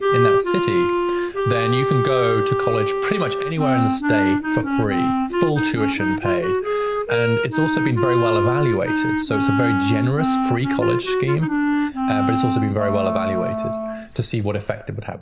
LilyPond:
\new Staff \with { instrumentName = "clarinet" } { \time 4/4 \tempo 4 = 136 g'4 f'2 g'4~ | g'1 | c'4 d'4 dis'8 cis'8 c'4 | f'8 dis'8 cis'8 dis'8 f'8 fis'8 gis'4 |
ais'4 dis'4 f'2 | dis'4 cis'2 c'4 | cis'8 f'8 fis'8 f'16 dis'16 d'4 c'4~ | c'4 a2. | }